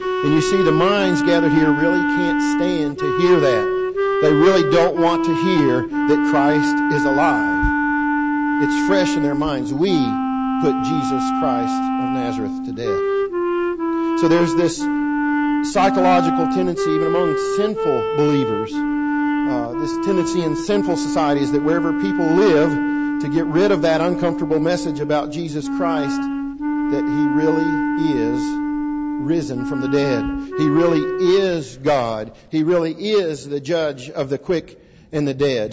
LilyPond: \new Staff \with { instrumentName = "clarinet" } { \time 4/4 \tempo 4 = 61 fis'4 d'2 fis'4 | g'4 e'4 d'2~ | d'2 c'2~ | c'4 g'8 f'8 e'4 d'4 |
c'4 g'4 a'4 d'4 | e'4 d'2.~ | d'2 cis'4 d'4~ | d'2 cis'4 fis'4 | }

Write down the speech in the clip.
And you see the minds gathered here really can't stand to hear that. They really don't want to hear that Christ is alive. It's fresh in their minds. We put Jesus Christ of Nazareth to death. So there's this psychological tendency even among sinful believers, uh, this tendency in sinful societies that wherever people live, to get rid of that uncomfortable message about Jesus Christ, that He really is risen from the dead. He really is God. He really is the judge of the quick and the dead.